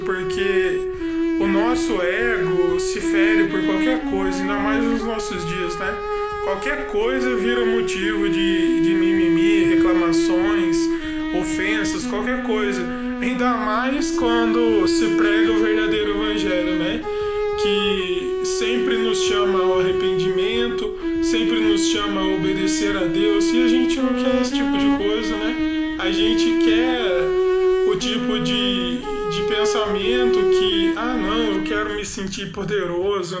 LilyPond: \new Staff \with { instrumentName = "viola" } { \time 4/4 \tempo 4 = 60 fis'4 e'4 fis'4 e'8 dis'8 | cis'4 gis'2 fis'4 | e'2. dis'4 | b2 e'2 |
dis'4 gis'4 fis'2~ | fis'4 e'4 dis'4 e'4 | b8 cis'8 dis'4 e'4 fis'4 | b4 gis'4 fis'8. e'16 dis'4 | }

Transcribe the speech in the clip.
porque o nosso ego se fere por qualquer coisa, ainda mais nos nossos dias, né? Qualquer coisa vira motivo de, de mimimi, reclamações, ofensas, qualquer coisa. Ainda mais quando se prega o verdadeiro evangelho, né? Que sempre nos chama ao arrependimento, sempre nos chama a obedecer a Deus, e a gente não quer esse tipo de coisa, né? A gente quer o tipo de, de pensamento que, ah, não, eu quero me sentir poderoso,